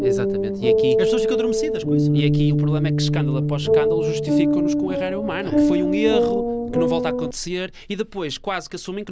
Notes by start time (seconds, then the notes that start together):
0.00 G3
0.62 A3
1.83 D3
3.65 A3
4.26 D4
4.87 C#4
5.52 D4
6.10 A#3
6.73 B3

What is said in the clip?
exatamente. E aqui, As pessoas ficam adormecidas com isso. não é? e aqui o problema é que escândalo após escândalo justificam-nos com o errar humano, que Ah, foi um erro, que não volta a acontecer, e depois quase que assumem que